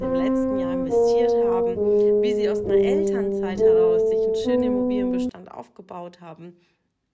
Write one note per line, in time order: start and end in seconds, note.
0.00 0.89 C4
0.89 1.75 A#3
1.75 2.63 G#3
2.67 3.55 G3
3.57 4.44 A3
4.44 5.29 B3